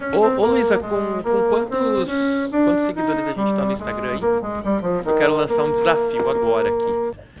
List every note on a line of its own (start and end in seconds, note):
0.00 0.20 C#4
0.21 0.41 C4
0.41 0.81 A#3
0.81 1.23 G#3
1.23 1.65 A#3
1.70 2.06 C4
2.06 2.48 C#4
2.51 2.93 D4
2.95 3.36 D#4
3.36 3.78 G3
3.78 4.20 G#3
4.21 4.41 A#3
4.41 4.62 G#3
4.63 4.81 G3
4.81 5.02 F3
5.04 5.46 D#3
5.48 7.13 A#3